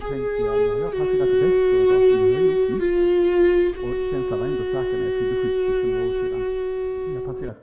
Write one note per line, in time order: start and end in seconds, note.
0.00 0.92 G#4
0.92 2.80 F#4
2.80 3.73 F4
3.75 7.49 F#4